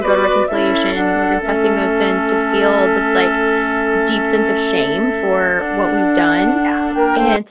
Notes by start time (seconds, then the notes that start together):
0.00 B3 F#4 B4 D5
0.47 C#4 E4 A4 E5
0.94 D4 F#5
1.40 A3 C#4 E5
5.55 D4 F#5
6.94 A#3 A#4 G5
7.16 A3 C5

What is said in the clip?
go to reconciliation, we're confessing those sins to feel this like deep sense of shame for what we've done. Yeah. And it's